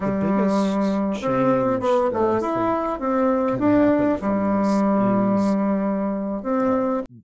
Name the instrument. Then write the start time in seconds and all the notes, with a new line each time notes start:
bassoon
0.00 G3
1.21 C4
1.80 B3
2.13 A3
2.41 E4
2.99 C4
3.58 D4
4.21 G3
6.43 C4